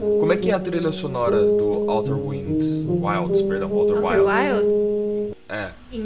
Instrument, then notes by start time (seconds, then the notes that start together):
tuba
0.00 G#3
0.40 F#3
1.26 G#3
2.05 C#3
2.45 D#3
2.87 F3
3.28 G3
3.69 G#3
4.13 G3
4.48 G#3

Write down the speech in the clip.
Como é que é a trilha sonora do Outer Winds? Wilds, perdão, Outer, Outer Wilds. Wilds? É.